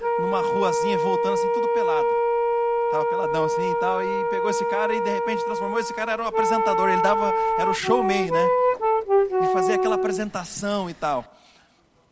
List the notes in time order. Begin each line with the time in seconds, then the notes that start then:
0.00 A#4
6.31 A4
7.80 F#4
8.28 B4
8.79 A4
9.04 G4
9.27 F#4